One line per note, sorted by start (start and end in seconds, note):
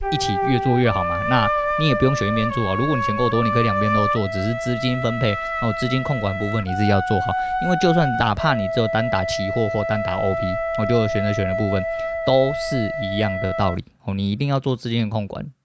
0.02 0.83 G4
0.83 2.49 D5
2.49 3.32 C#5
3.32 4.15 D5
4.15 6.65 E5
6.66 8.32 F#5
8.36 13.77 E5